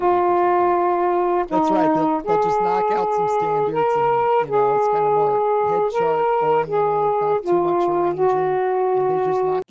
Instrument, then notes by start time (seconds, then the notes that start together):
saxophone
0.00 F4
1.48 D#4
2.23 G#4
3.71 A#4
4.46 G#4
5.91 A#4
6.67 G#4
7.41 F4
8.14 F#4